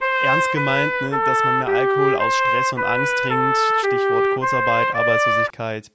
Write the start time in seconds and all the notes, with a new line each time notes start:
0.01 C5
0.55 B4
1.11 A4
1.67 G4
2.19 C5
2.76 B4
3.29 A4
3.83 G4
4.41 C5
4.93 D5